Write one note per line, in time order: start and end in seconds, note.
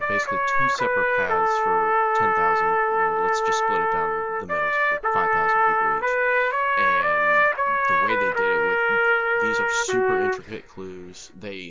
0.00 0.26 D5
0.26 0.77 C#5
0.78 1.29 B4
1.29 4.48 A4
4.48 5.00 D5
5.03 6.01 A4
6.01 6.52 B4
6.52 7.02 C#5
7.02 7.54 D5
7.56 8.08 C#5
8.08 8.34 B4
8.34 9.88 A#4
9.88 10.39 F#4